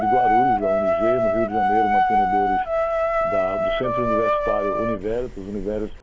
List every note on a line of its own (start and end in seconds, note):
0.00 0.59 F#5
0.60 1.47 E5
1.47 2.65 F#5
2.65 3.82 E5
3.82 5.00 D5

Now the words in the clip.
de Guarulhos, da UNG, no Rio de Janeiro, mantenedores da, do Centro Universitário Univeritas, Universo,